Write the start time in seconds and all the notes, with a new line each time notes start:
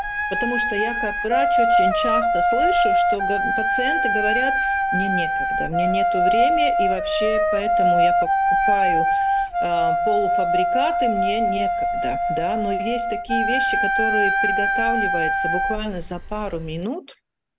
0.00 G#5
1.28 F5
1.90 D#5
2.21 F5
3.18 G5
5.71 F5
6.96 D#5
7.60 F5
8.23 G5
9.49 F5
13.27 G5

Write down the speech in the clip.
Потому что я как врач очень часто слышу, что пациенты говорят, мне некогда, мне нету времени, и вообще поэтому я покупаю полуфабрикаты мне некогда, да, но есть такие вещи, которые приготавливаются буквально за пару минут,